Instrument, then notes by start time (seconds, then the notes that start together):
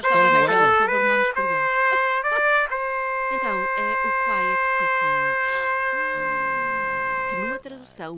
trumpet
0.03 C5
0.47 A4
0.87 B4
1.35 C5
2.23 D5
2.70 C5